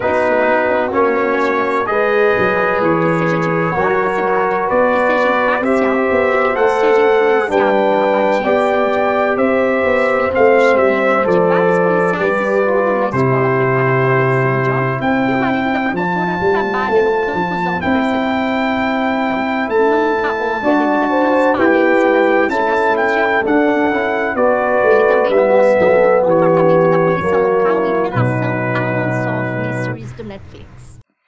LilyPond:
<<
  \new Staff \with { instrumentName = "trumpet" } { \time 4/4 \tempo 4 = 64 b'4 cis''4 dis''4 cis''4~ | cis''4 d''4 e''4 fis''4 | g''2 e''4 f''8 e''8 | d''2 c''2 |
g''4 a''2 g''4~ | g''4 a''2 g''4 | a''8 g''8 fis''4 d''4 e''4 | cis''2 b'2 | }
  \new Staff \with { instrumentName = "horn" } { \time 4/4 fis'2 b'2 | ais'4 b'4 c''2 | b'4 d''4 c''2~ | c''4 b'4 g'2 |
c''1~ | c''2 d''8 c''8 b'4 | a'2 b'4. a'8 | g'4 fis'8 e'8 dis'2 | }
  \new Staff \with { instrumentName = "trombone" } { \time 4/4 dis'4 cis'4 gis'2 | fis'2 g'4 a'4 | d'4 g'2 c'4 | a'4 g'8 f'8 e'2~ |
e'4 f'2 e'4~ | e'2 fis'4 g'4 | e'4 d'8 e'8 fis'4 b4~ | b4 ais4 fis2 | }
  \new Staff \with { instrumentName = "tuba" } { \time 4/4 b4 ais4 gis8 fis8 e4 | fis4 b4 c'8 b8 a4 | g4 b4 c'8 b8 a8 g8 | f4 g4 c2 |
c'4 f8 g8 a8 f8 c'4~ | c'4 a4 d'4 e'4 | cis'4 d'8 cis'8 b8 a8 g8 fis8 | e4 fis4 b,2 | }
>>